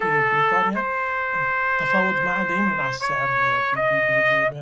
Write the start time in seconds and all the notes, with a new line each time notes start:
0.00 A4
0.75 C5
3.00 C#5
3.75 D#5